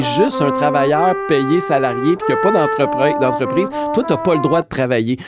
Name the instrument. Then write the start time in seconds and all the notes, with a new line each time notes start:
trombone
0.00 D4
0.30 C4
0.93 G4
2.20 A4
2.81 D4
3.42 C4
3.70 D4
4.01 E4
4.32 F4